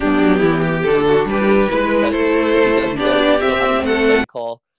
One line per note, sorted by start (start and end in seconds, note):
0.00 0.20 G3
0.00 0.87 B3
0.00 0.39 D4
0.00 0.83 G4
0.20 0.41 F#3
0.39 0.84 E3
0.39 0.60 E4
0.62 1.04 G4
0.83 1.25 D3
0.83 1.69 D4
0.83 1.25 A4
1.07 1.28 F#4
1.25 1.67 G3
1.25 1.71 G4
1.25 2.11 B4
1.69 2.12 G#3
1.69 2.96 E4
1.69 2.11 B4
2.11 2.97 A3
2.11 2.96 A4
2.11 2.96 C5
2.96 3.41 B3
2.96 3.38 D4
2.96 3.83 G4
2.96 3.40 D5
3.40 4.24 C4
3.40 3.82 C4
3.40 3.83 E5
3.82 4.24 A3
3.82 4.24 A4
3.82 4.24 F#5